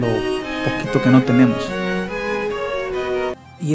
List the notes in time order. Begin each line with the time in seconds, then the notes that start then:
0.00 D#4 F#4 D#5 A#5
0.42 C4 D#4 G#5
0.82 G#3 G#4 C5 F#5
1.24 C#4 C#5 F5
1.48 D#5
1.66 F#3 A#4 F#5
2.06 G#3 G#4 B4 G#5
2.49 A#3 C#5
2.73 F#4
2.91 B3 B4 D#5
3.12 A#4